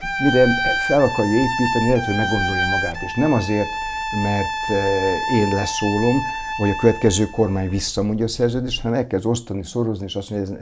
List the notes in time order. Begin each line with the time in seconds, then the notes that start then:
0.00 G5
0.98 A5
1.95 G5
2.94 A5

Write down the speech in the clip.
mire fel akarja építeni, lehet, hogy meggondolja magát. És nem azért, mert eh, én leszólom, vagy a következő kormány visszamondja a szerződést, hanem elkezd osztani, szorozni, és azt mondja, hogy